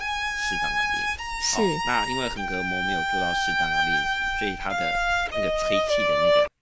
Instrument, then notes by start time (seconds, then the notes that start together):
violin
0.00 G#5
1.18 A#5
2.36 G5
4.69 F5
5.32 D#5
5.88 D5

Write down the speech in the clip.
适当的练习。是，那因为横膈膜没有做到适当的练习，所以他的那个吹气的那个。